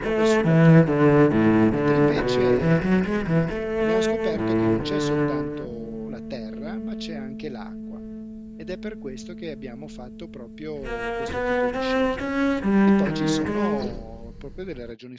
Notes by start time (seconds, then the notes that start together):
0.04 A3
0.44 E3
0.87 D3
1.30 A2
1.72 D3
2.21 B2
2.60 E3
2.82 F#3
3.04 G#3
3.26 E3
3.49 A3
4.36 A2
4.79 D3
5.64 A3
10.85 A#3
11.33 B3
11.74 C4
12.19 C#4
12.62 G3
13.08 D#3
13.45 G#3